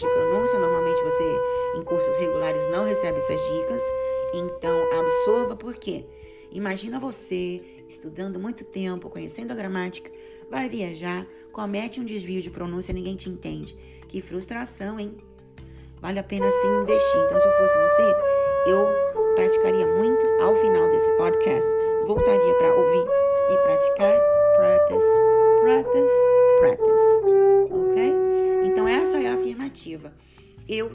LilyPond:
\new Staff \with { instrumentName = "horn" } { \time 4/4 \tempo 4 = 65 b'2 c''2~ | c''4 b'4 a'2~ | a'1~ | a'1~ |
a'4.~ a'16 b'8 cis''8 d''4 cis''16~ | cis''8. a'2.~ a'16 | b'4 cis''4 d''4 a'4 | b'4 a'8 g'8 fis'2 | }